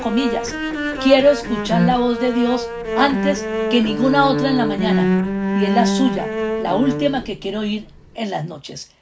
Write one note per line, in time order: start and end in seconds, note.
0.00 0.47 A#3
0.50 0.74 D#4
0.74 0.96 D4
0.96 1.19 C4
1.20 1.44 A#3
1.45 1.69 G#3
1.70 1.91 F3
1.91 2.85 A#3
2.85 3.09 A3
3.12 3.35 G3
3.35 3.83 A3
3.86 4.77 D3
4.77 5.23 F#3
5.23 6.18 G3
6.19 6.66 A3
6.69 7.16 D3